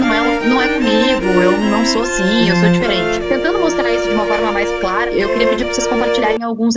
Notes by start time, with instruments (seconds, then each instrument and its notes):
0.00 cello A#3, viola D4, violin A#4 F5
0.40 cello D#4, viola D#4, violin G5
0.59 cello D4
0.80 cello C4, violin C5 A5
1.18 cello D4, viola F4, violin A#4 A#5
1.60 viola C4, cello E4, violin C5
2.00 cello F4, viola F4, violin A5
2.39 cello F3
2.82 cello A3, violin F5
3.20 cello A#3, violin A#4 D5
5.19 cello A3, violin C5
5.60 cello A#3, violin A#4 D5
6.22 violin A4